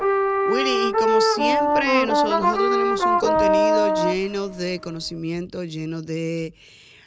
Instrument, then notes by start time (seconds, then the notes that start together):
trombone
0.00 G4
0.93 A4
1.37 D4
1.84 C4
2.08 D4
2.29 E4
2.41 F4
2.55 G4
2.99 F4
3.24 D#4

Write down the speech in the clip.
Willy, y como siempre, nosotros, nosotros tenemos un contenido lleno de conocimiento, lleno de